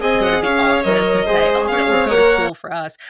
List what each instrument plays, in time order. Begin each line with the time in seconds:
0.00 bassoon C4, trombone G#4, violin D#5 G#5
0.22 violin F#5
0.42 bassoon C#4, violin C#5 F5
0.82 bassoon F#3, trombone A#4, violin D#5
1.25 bassoon G#3, trombone G#4, violin C5
1.67 bassoon C#4, violin C#5 F5
1.90 bassoon C4
2.08 bassoon A#3, trombone A#4, violin F#5